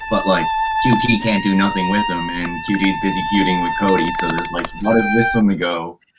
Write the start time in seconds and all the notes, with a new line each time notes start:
0.00 A5
1.20 A#5
2.40 A5
4.83 G5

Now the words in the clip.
But, like, QT can't do nothing with him, and QT's busy feuding with Cody. So there's like, what is this on the go?